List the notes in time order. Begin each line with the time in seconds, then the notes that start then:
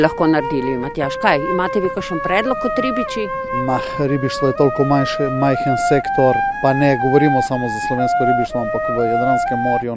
0.00 A#4
0.98 C5
1.96 C#5
2.45 D#5
3.06 C5
4.06 C#5
4.54 D#5
5.53 F5
6.03 G5
6.51 G#5
6.99 G5
7.50 G#5
7.97 F5
8.49 D#5
8.98 F5
9.45 G5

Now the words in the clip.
lahko naredili, Matjaš? Kaj? Imate vi kakšen predlog kot ribiči? Ma, ribištvo je toliko manjši, majhen sektor, pa ne govorimo samo za slovensko ribištvo, ampak v Jadranskem morju